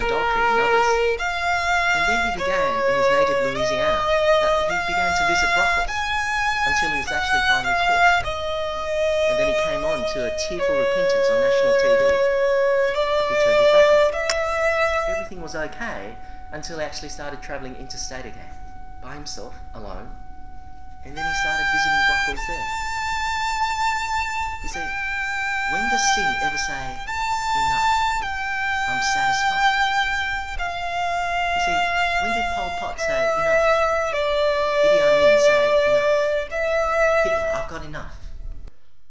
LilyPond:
\new Staff \with { instrumentName = "violin" } { \time 4/4 \tempo 4 = 51 ais'4 f''4 cis''4 dis''4 | f''4 gis''4 fis''8 f''8 dis''4~ | dis''4 cis''2 d''4 | e''4 fis''2.~ |
fis''2 g''4 a''4~ | a''4 g''2 a''4 | g''2 f''2 | e''4 d''2 e''4 | }